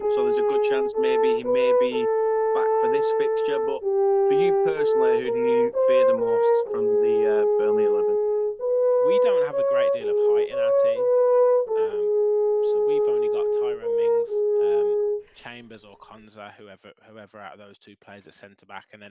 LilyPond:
\new Staff \with { instrumentName = "horn" } { \time 4/4 \tempo 4 = 126 gis'2 a'4 b'4 | a'1 | g'2 a'4 ais'4 | c''4 ais'4 gis'2~ |
gis'2 b'2 | cis''4 gis'4 cis''4 b'4~ | b'8 a'8 gis'2.~ | gis'4 ais'4 gis'2 | }